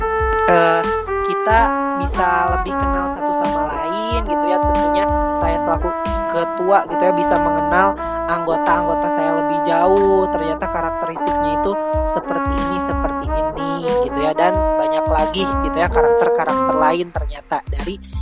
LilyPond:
\new Staff \with { instrumentName = "trombone" } { \time 4/4 \tempo 4 = 113 a'2 g'4 cis'4 | fis'4 cis'4 d'4 e'4 | d'2. e'4~ | e'4 d'2 e'4 |
d'1 | e'4 d'4 dis'4 cis'4~ | cis'4 dis'8 cis'8 b8 cis'8 dis'4~ | dis'4 cis'4 ais4 c'4 | }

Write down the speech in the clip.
uh, kita bisa lebih kenal satu sama lain gitu ya. Tentunya saya selaku ketua gitu ya bisa mengenal anggota-anggota saya lebih jauh. Ternyata karakteristiknya itu seperti ini seperti ini gitu ya. Dan banyak lagi gitu ya karakter-karakter lain ternyata dari